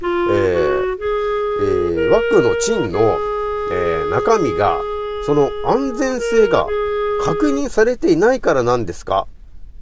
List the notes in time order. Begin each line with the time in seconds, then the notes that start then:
0.01 F4
0.51 F#4
0.97 G#4
1.93 A#4
2.90 G#4
6.17 A#4
6.64 G#4